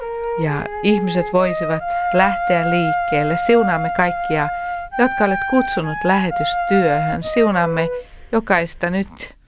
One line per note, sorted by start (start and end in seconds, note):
0.00 0.45 A#4
0.45 1.35 G#4
1.35 1.79 D#5
1.79 4.91 F5
4.91 5.80 G5
5.82 6.27 G#5
6.29 7.18 F5
7.21 7.50 D#5
7.50 7.60 C#5
7.60 8.05 B4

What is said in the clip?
ja ihmiset voisivat lähteä liikkeelle. Siunaamme kaikkia, jotka olet kutsunut lähetystyöhön. Siunaamme jokaista nyt